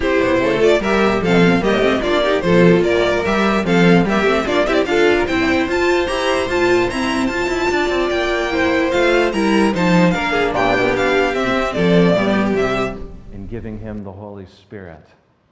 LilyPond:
<<
  \new Staff \with { instrumentName = "violin" } { \time 4/4 \tempo 4 = 148 c''4. d''8 e''4 f''4 | dis''4 d''4 c''4 d''4 | e''4 f''4 e''4 d''8 e''16 d''16 | f''4 g''4 a''4 ais''4 |
a''4 ais''4 a''2 | g''2 f''4 ais''4 | a''4 f''4 g''4 f''4 | e''4 d''2 e''4 | }
  \new Staff \with { instrumentName = "violin" } { \time 4/4 g'4 a'4 ais'4 a'4 | g'4 f'8 g'8 a'4 ais'4~ | ais'4 a'4 g'4 f'8 g'8 | a'8. ais'16 c''2.~ |
c''2. d''4~ | d''4 c''2 ais'4 | c''4 ais'8 gis'8 g'2~ | g'4 a'4 g'2 | }
  \new Staff \with { instrumentName = "viola" } { \time 4/4 e'4. f'8 g'4 c'4 | ais8 c'8 d'8 dis'8 f'2 | g'4 c'4 ais8 c'8 d'8 e'8 | f'4 e'4 f'4 g'4 |
f'4 c'4 f'2~ | f'4 e'4 f'4 e'4 | dis'4 d'2. | c'2 b4 g4 | }
  \new Staff \with { instrumentName = "cello" } { \time 4/4 c'8 b8 a4 g4 f4 | g8 a8 ais4 f4 ais4 | g4 f4 g8 a8 ais8 c'8 | d'4 c'4 f'4 e'4 |
f'4 e'4 f'8 e'8 d'8 c'8 | ais2 a4 g4 | f4 ais4 b2 | c'4 f4 g4 c4 | }
>>